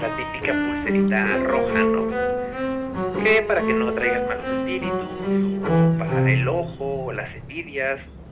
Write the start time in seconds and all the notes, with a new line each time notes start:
0.00 D#4
0.45 D4
0.85 G3
1.28 C4
1.48 A#3
1.70 A3
2.10 B3
2.52 C4
2.94 F#3
3.17 G#3
3.57 A3
3.98 B3
4.41 C4
4.81 F#3
5.22 G3
5.67 E3
6.08 C3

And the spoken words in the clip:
la típica pulserita roja, ¿no? Que para que no atraigas malos espíritus, o, para el ojo, o las envidias,